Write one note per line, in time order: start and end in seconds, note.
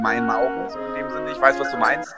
0.00 0.71 A#3
0.00 0.70 C#4
0.00 0.68 F#4
0.00 0.69 F#5
0.69 1.38 C4
0.69 1.37 D#4
0.69 1.06 G#4
0.69 1.37 D#5
1.06 1.33 F#4
1.33 1.70 C#4
1.33 1.67 F4
1.33 2.04 G#4
1.33 2.04 F5
1.70 2.04 B3
1.70 2.04 D#4